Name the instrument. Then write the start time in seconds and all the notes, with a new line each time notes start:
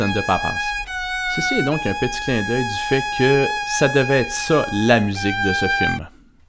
violin
0.00 G#5
0.86 F#5
1.71 G#5
5.14 G5